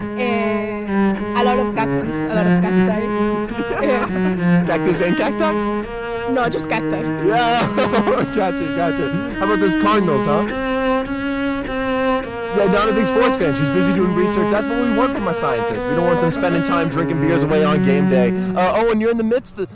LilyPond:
\new Staff \with { instrumentName = "cello" } { \time 4/4 \tempo 4 = 103 gis4. g8 gis4 cis8 dis8 | f8 fis8 gis4 ais8 gis8 fis8 f8 | dis8 dis'8 gis4 ais4 dis4~ | dis4 gis4 cis'2 |
dis'4 gis4 c'4 cis'4 | c'4 ais4 c'4 cis'4 | gis4 cis'4 ais4 b4 | cis'4 cis4 fis2 | }